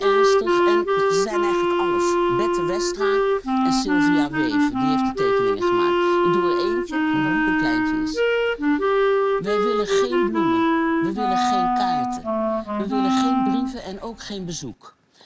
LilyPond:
\new Staff \with { instrumentName = "clarinet" } { \time 4/4 \tempo 4 = 140 g'4 f'4 g'4 f'4~ | f'2. g'4 | c'4 d'4 dis'8 d'8 c'4 | g'4 f'2. |
dis'2. ais'4 | d'8 g'4. gis'4 g'8 f'8 | e'2 b2~ | b8 a4 gis8 c'2 | }